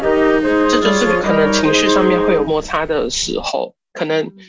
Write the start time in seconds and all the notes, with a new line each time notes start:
0.00 D#3 D#4 G4 D#5
0.41 G#3 G#4 C5
0.81 G3 F4 C#5
1.05 F3
1.23 G3 D#4 A#4 D#5
1.43 C#5
1.63 G#3 G#4 C5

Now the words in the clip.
嗯。这就是可能情绪上面会有摩擦的时候，可能